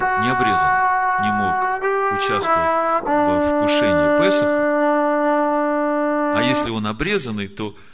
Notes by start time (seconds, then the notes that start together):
0.00 F#4
1.81 G4
2.42 E4
3.06 D4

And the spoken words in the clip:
необрезанный не мог участвовать в вкушении Песаха, а если он обрезанный, то